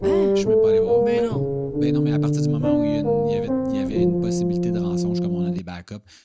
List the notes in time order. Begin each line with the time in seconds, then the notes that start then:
0.01 G3
0.45 A3
0.86 A#3
1.31 C#3
1.73 D3
2.62 D4
3.04 A#3
3.47 C4
3.94 F3